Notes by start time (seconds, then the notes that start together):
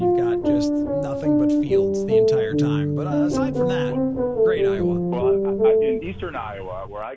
0.00 F4
0.43 D4
0.85 C#4
1.23 D4
1.69 G3
2.09 A3
2.50 D3
3.09 D4
3.32 C4
3.55 B3
3.94 C4
4.16 B3
4.35 A3
4.57 G3
4.78 F3
5.19 G3
5.58 A3